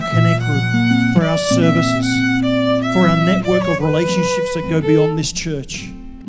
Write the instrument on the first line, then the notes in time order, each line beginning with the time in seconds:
violin
0.00 E5
0.40 F#5
1.21 D5
1.61 E5
2.01 F#5
2.42 D5
2.81 E5
3.43 D5
3.62 C#5
3.80 B4
4.81 A4